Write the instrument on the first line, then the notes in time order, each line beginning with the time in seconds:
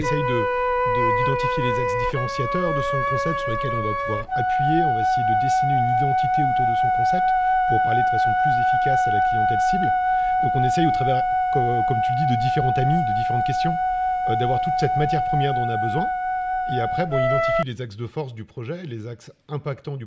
flute
0.01 B4
2.13 C#5
4.24 F#5
17.10 E5